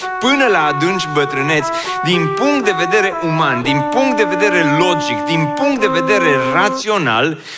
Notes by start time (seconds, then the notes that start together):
0.01 F#4
1.58 E4
1.85 F#4
2.12 G4
2.63 F#4
3.11 E4
3.66 D4
5.78 C4